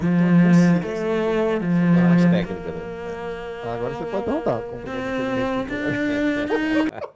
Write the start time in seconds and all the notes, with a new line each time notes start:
0.00 F3
0.82 A3
1.60 F3
2.45 A#3
4.86 C4
5.68 D4
6.47 D#4